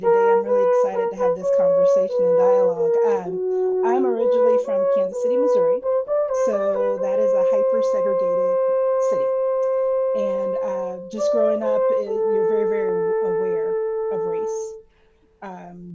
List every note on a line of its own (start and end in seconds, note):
0.02 0.45 A#4
0.45 0.92 B4
0.93 1.16 A#4
1.16 1.40 B4
1.40 2.09 C#5
2.09 2.75 B4
2.75 3.22 A#4
3.25 4.17 F#4
4.17 4.63 B4
4.64 5.10 C#5
5.12 5.81 B4
5.82 6.05 C5
6.07 6.29 D5
6.29 6.52 C5
6.52 6.74 D5
6.74 6.97 B4
6.97 11.16 C5
11.16 11.61 D5
11.61 12.06 C5
12.06 14.85 A4